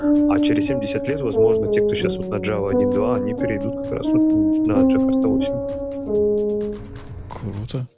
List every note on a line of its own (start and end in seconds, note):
0.00 0.65 D4
0.65 1.33 C#4
1.33 1.65 A3
1.65 1.99 G#3
2.01 2.68 F#3
2.71 3.37 B3
3.37 4.04 C#4
4.04 4.71 D#4
4.73 5.39 C4
5.39 6.06 C#4
6.07 6.74 G#3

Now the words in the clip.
А через 70 лет, возможно, те, кто сейчас вот на Java 1.2, они перейдут как раз вот на Джакарта 8. Круто.